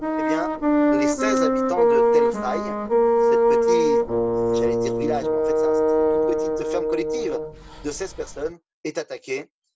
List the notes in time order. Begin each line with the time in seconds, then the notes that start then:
0.00 D#4
0.60 D4
1.16 C4
1.75 A#3
2.32 G#3
2.88 A#3
4.06 A#2
5.20 D#3